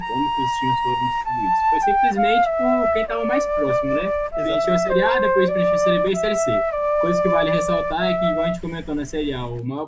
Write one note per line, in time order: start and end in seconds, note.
0.00 1.22 A#5
1.24 1.82 A5
1.82 2.12 G5
2.16 2.45 F5
2.45 3.06 E5
3.07 4.30 D5
4.31 4.89 E5
4.89 5.47 C5
5.47 6.08 D5
6.13 6.71 E5
6.71 7.93 D5
7.96 8.58 E5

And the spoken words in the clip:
Como que os times foram distribuídos? Foi simplesmente por quem tava mais próximo, né? Preencheu a Série A, depois preencheu a Série B e Série C. Coisa que vale ressaltar é que, igual a gente comentou na Série A, o maior